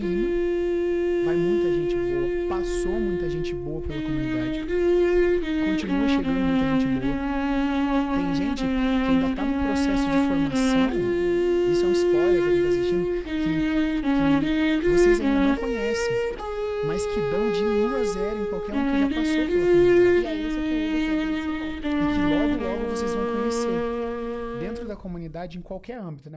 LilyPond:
\new Staff \with { instrumentName = "viola" } { \time 4/4 \tempo 4 = 77 f'1~ | f'4 dis'4 f'4 dis'8 cis'8 | c'4 cis'2 c'4 | cis'4. c'8 f'2~ |
f'4 dis'4 cis'8 dis'8 f'8 cis'8 | ais'4 gis'2. | cis'8 dis'8 f'4 dis'2 | d'4 ais2. | }